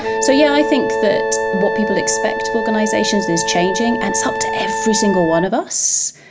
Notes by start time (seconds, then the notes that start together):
0.00 A3 E4 C#5 A5